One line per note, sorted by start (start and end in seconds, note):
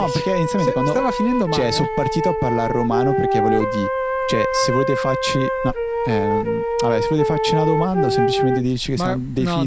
0.00 1.43 B4
1.45 2.88 A4
2.89 3.59 G4
3.59 5.73 C5
5.74 6.08 A#4
6.08 6.44 A4
6.44 7.16 A#4
7.17 7.88 A4
7.93 8.64 G4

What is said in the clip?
invece. perché inizialmente Se- quando stava finendo male. Cioè, sono partito a parlare romano perché volevo dire, cioè, se volete farci, no, eh, vabbè, se volete farci una domanda o semplicemente dirci che Ma- siamo dei no, figli